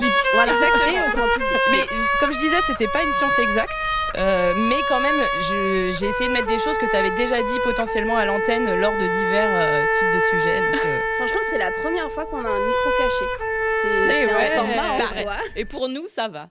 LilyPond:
\new Staff \with { instrumentName = "oboe" } { \time 4/4 \tempo 4 = 130 cis''8 c''8 ais'4 gis'8 ais'8 c''4 | cis''4 dis''4 cis''2 | dis''4 cis''2.~ | cis''4 b'4 a'2 |
b'4 a'2.~ | a'1~ | a'2. b'4~ | b'4 a'2. | }